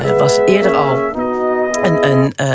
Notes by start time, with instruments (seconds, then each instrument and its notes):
0.00 tuba G#3, trombone B3, horn G#4, trumpet E5
0.58 tuba A#3, trombone C#4
1.12 tuba B3, trombone D#4, horn F#4, trumpet D#5
1.72 trombone E4, horn G#4